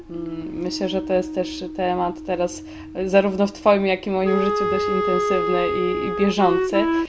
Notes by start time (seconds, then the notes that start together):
0.00 D#4
4.23 G#4
6.37 F#4
6.70 E4